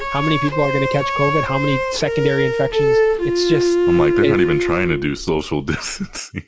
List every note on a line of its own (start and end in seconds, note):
0.00 0.49 C#5
0.51 0.99 C5
0.99 1.46 C#5
1.46 1.96 C5
2.00 2.71 A#4
2.71 3.18 A4
3.18 5.15 F4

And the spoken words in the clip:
How many people are going to catch COVID? How many secondary infections? It's just I'm like they're it, not even trying to do social distancing.